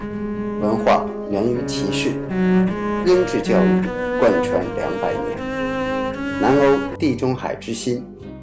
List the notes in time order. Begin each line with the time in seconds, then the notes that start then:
0.00 G#3
1.54 C#3
2.29 F#3
2.69 G#3
3.08 A#3
3.45 F#3
3.85 B3
4.62 A#3
5.38 C4
6.14 C#4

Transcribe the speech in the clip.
文化源于骑士，英制教育贯穿两百年，南欧地中海之心，